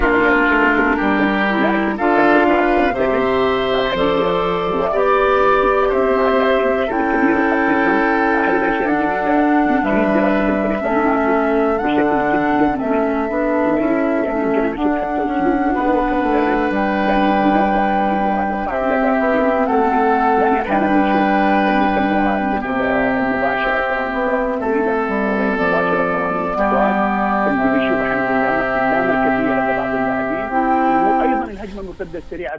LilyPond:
<<
  \new Staff \with { instrumentName = "flute" } { \time 4/4 \tempo 4 = 61 ais'2 f''4 e''4 | d''2 e''4 g''4~ | g''4 fis''4 e''2 | fis''4 e''2 fis''4~ |
fis''4 g''2 e''4 | fis''4 g''2 e''4~ | e''2 d''2 | e''2. g''4 | }
  \new Staff \with { instrumentName = "oboe" } { \time 4/4 f'4 g'4 a'8 b'8 c''4~ | c''4 d''4 c''4 a'4~ | a'2 b'4 a'4~ | a'1 |
b'2. g'4 | a'4 b'2 g'4~ | g'4 a'2 g'4~ | g'1 | }
  \new Staff \with { instrumentName = "clarinet" } { \time 4/4 d'4. e'8 f'4 g'4 | a'4 g'2 e'4~ | e'4 d'2 cis'4 | d'4 cis'8 d'8 e'8 cis'8 d'4~ |
d'2. c'4~ | c'4 d'2 c'4~ | c'2. b4 | c'2. e'4 | }
  \new Staff \with { instrumentName = "bassoon" } { \time 4/4 ais8 a8 g4 d'4 c4 | f4 b4 c'4 cis'4~ | cis'4 d'4 g4 a4 | d4 a8 b8 cis'8 a8 d'8 cis'8 |
b8 a8 g2 c'8 b8 | a4 g2 c4 | c'8 b8 a8 g8 f4 g4 | c2. c'4 | }
>>